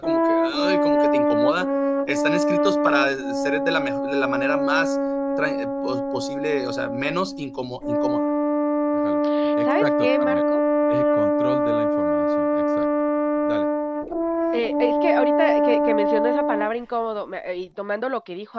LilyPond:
\new Staff \with { instrumentName = "horn" } { \time 4/4 \tempo 4 = 115 e'4 d'2 cis'4 | d'2 cis'2~ | cis'1~ | cis'2. d'4~ |
d'1~ | d'1~ | d'2. e'4 | d'1 | }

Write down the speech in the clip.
Como que, ay, como que te incomoda. Están escritos para ser de la, mejor- de la manera más eh, pos- posible, o sea, menos incómo- incómoda. Déjalo. ¿Sabes qué. Marco? Es el control de la información, exacto. Dale. Eh, es que ahorita que, que, mencionó esa palabra incómodo y tomando lo que dijo